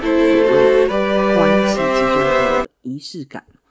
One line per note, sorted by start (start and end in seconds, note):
0.00 0.89 A3
0.00 0.44 E4
0.00 0.87 A4
0.00 0.89 C5
0.44 0.88 F#4
0.87 1.76 G3
0.87 2.65 G4
0.87 1.74 B4
0.87 1.77 D5
1.74 2.20 C4
1.74 2.63 C5
1.74 2.65 E5
2.22 2.65 B3